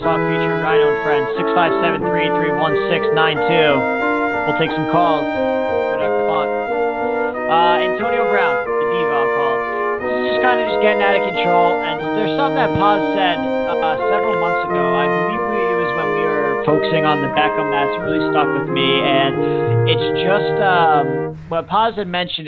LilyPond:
<<
  \new Staff \with { instrumentName = "trumpet" } { \time 4/4 \tempo 4 = 90 b'4 cis''4 a'4 d''4~ | d''4 f''2 g''4~ | g''4 f''2 dis''4 | f''4 d''2 dis''4 |
f''2 g''2~ | g''4 f''4 dis''4 d''4~ | d''4 dis''4 c''4 ais'4 | gis'2 g'2 | }
  \new Staff \with { instrumentName = "horn" } { \time 4/4 gis'4 a'4 e'4 a'4 | ais'1 | c''2 ais'4 fis'4 | b'4 ais'4. gis'8 fis'4 |
b'4 ais'2. | c''2 a'4 ais'4~ | ais'2 gis'4 g'4 | f'2 dis'2 | }
  \new Staff \with { instrumentName = "trombone" } { \time 4/4 e'2 cis'4 d'4 | g'4 d'8 dis'8 f'8 d'8 dis'4~ | dis'2 d'4 dis'4 | gis'4 f'2 dis'4~ |
dis'4 d'4 dis'2~ | dis'4 f'2.~ | f'4 dis'2~ dis'8 cis'8 | c'4 ais2. | }
  \new Staff \with { instrumentName = "tuba" } { \time 4/4 e4 a4. g8 f4 | g8 a8 ais8 c'8 d'8 ais8 dis'8 d'8 | c'8 ais8 gis4 ais8 b4. | gis4 ais2 b8 ais8 |
gis4 ais4 dis4 dis'8 d'8 | c'8 ais8 a4 f4 ais4 | gis4 g4 gis4 dis4 | f8 dis8 d8 ais,8 dis2 | }
>>